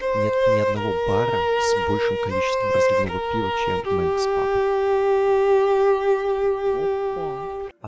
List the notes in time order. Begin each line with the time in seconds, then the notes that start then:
0.00 C5
0.76 A#4
2.29 C5
3.08 A#4
3.84 G4